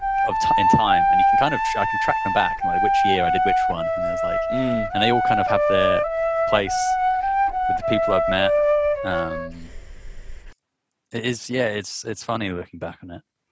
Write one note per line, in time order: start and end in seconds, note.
0.00 0.29 G5
0.29 0.86 A5
0.86 1.42 G5
1.42 2.58 A5
2.60 3.15 G5
3.15 3.72 F#5
3.76 4.89 E5
4.89 5.47 F#5
5.47 6.03 D5
6.03 6.61 E5
6.64 7.21 F#5
7.21 7.50 G5
7.51 7.79 F#5
7.81 8.37 E5
8.37 8.95 D5
8.95 9.53 C#5